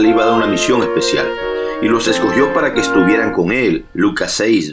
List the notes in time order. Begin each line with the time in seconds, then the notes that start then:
0.00 A3 F4 C5 F5
0.37 D#5
0.69 A#3 A#4 C#5
1.01 C5
1.35 D#3 F#4 C#5
1.70 D#4
2.03 F3 C4 A4 C5
2.35 C#4
2.56 D#4
2.70 A#2 C#4 F4 A#4